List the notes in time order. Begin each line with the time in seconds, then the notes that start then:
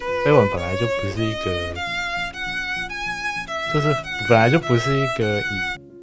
0.00 B4
0.57 C#5
1.16 D#5
1.75 F5
2.33 F#5
2.89 G#5
3.47 E5
4.03 F#5
4.62 E5
5.21 F#5